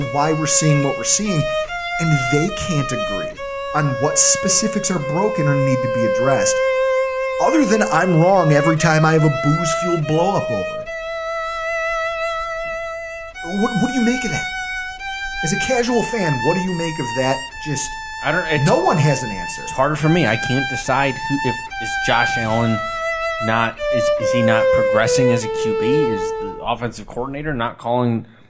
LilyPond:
\new Staff \with { instrumentName = "violin" } { \time 4/4 \tempo 4 = 72 cis''4. dis''8 f''4 dis''4 | cis''2 c''2~ | c''2 cis''8 dis''8 e''4 | dis''4 e''2. |
fis''2 g''4 a''4 | ais''4 a''2. | g''4 a''4 g''4 e''4~ | e''8 d''8 c''4 b'8 a'4. | }